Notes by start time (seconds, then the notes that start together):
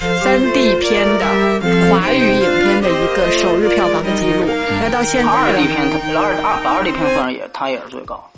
0.00 F3 A4 C5 F5
0.20 G3 G4
0.40 A3 F4 C5
0.78 A#3 A#4 D5
1.01 A3
1.21 G3 G4 E5
1.60 F3 C4 A4 F5
1.99 C3 D#4 C5 G5
2.40 D4 F4 F5
2.63 B4
2.80 C4 G4 C5 D#5
3.02 A#3
3.22 A3 F4
3.61 A#3 A#4 D5
3.83 G#3
4.03 G3 D#4 D#5
4.21 D#3
4.43 A#3 F5
4.66 D4
4.83 D#3 D#4 G5
6.44 D#4
6.84 C4 C5
7.04 G#5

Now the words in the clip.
三 D 片的 华语影片的一个首日票房的记录。那到现在二 D 片，它二二把二 D 片算上也，它也是最高。